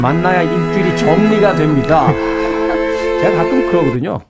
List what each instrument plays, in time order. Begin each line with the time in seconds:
0.00 cello E3, viola B3, violin G#4
0.06 violin E5
1.98 cello A3, viola E4, violin A4 C5
2.99 viola F4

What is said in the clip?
만나야 일주일이 정리가 됩니다. 제가 가끔 그러거든요.